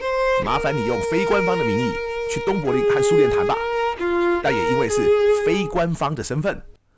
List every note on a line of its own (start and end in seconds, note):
0.00 0.44 C5
0.46 2.65 A#4
2.65 3.52 G#4
3.52 3.96 A#4
3.99 4.43 F4
4.44 4.87 A#4
4.87 5.76 G#4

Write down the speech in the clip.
：“麻烦你用非官方的名义去东柏林和苏联谈吧。”但也因为是非官方的身份，